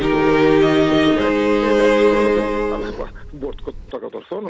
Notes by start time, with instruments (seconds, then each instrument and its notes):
0.00 cello D#3, viola D#4, violin G4 A#4
0.61 violin D#5
1.16 cello G#3, violin G#4 C5